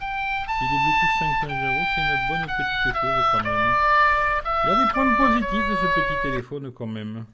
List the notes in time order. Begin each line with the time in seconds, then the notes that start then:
0.00 G5
0.47 A5
1.48 G5
2.47 F#5
2.94 E5
3.43 D5
4.44 E5
4.93 D5
5.40 C#5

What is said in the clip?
S'il est Bluetooth 5.0, c'est une bonne petite chose quand même. Il a des points positifs, ce petit téléphone, quand même.